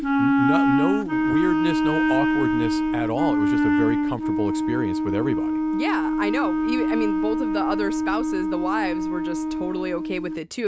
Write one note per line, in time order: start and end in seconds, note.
0.00 1.03 C#4
1.05 3.12 D#4
3.12 4.15 D4
4.15 10.36 D#4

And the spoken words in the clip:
no, no weirdness, no awkwardness at all. It was just a very comfortable experience with everybody. Yeah, I know. Even I mean, both of the other spouses, the wives, were just totally okay with it too.